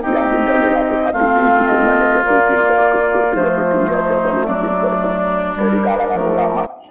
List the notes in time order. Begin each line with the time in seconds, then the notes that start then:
0.00 C4 D#4 G4 D#5
1.12 A3 C4 F4 F5
1.66 D#5
2.23 A#3 D5
3.34 F3 A3 C5
3.91 D#4
4.45 F#3 D4 D5
5.55 G3 A#4
6.12 F3 A3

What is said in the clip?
yang pinter di atas Habibi di Jerman ya diakui pinter. Gus Dur di level dunia diakui wong pinter. Dari kalangan ulama,